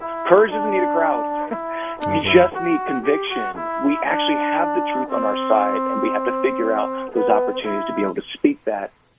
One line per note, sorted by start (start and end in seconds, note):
0.00 0.49 E4
0.49 1.49 D4
1.49 1.99 E4
1.99 2.24 D4
2.26 2.52 E4
2.54 3.03 F#4
3.03 3.28 G4
3.29 3.55 F#4
3.55 4.06 E4
4.07 5.08 D4
5.08 7.11 C4
7.12 7.62 B3
7.63 8.14 E4